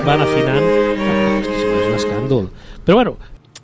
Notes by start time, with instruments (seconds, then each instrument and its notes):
0.00 cello D#3, viola G4, violin A#4 D#5
0.47 cello G#3, viola D#4, violin G#4
0.54 violin C5
0.95 cello G3, violin A#4 C#5
1.41 cello G#3, violin G#4 C5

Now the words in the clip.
Eh? van afinant... Bueno, però és que si no és un escàndol. Però bueno,